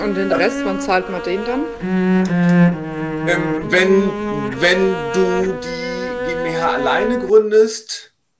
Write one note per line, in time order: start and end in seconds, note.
0.00 0.89 C#4
0.89 1.80 A#3
1.81 2.27 F#3
2.28 2.73 F3
2.73 3.61 D#3
3.61 4.52 G#3
4.52 5.43 A#3
5.45 7.27 B3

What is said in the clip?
Und den Rest, wann zahlt man den dann? Ähm, wenn, wenn du die GmbH alleine gründest,